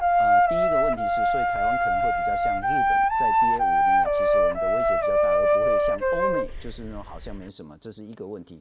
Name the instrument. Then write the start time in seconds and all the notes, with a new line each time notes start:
flute
0.00 F5
0.46 E5
0.96 F5
2.61 G5
3.09 A5
3.58 G5
4.05 D5
4.54 E5
5.01 D5
6.00 C5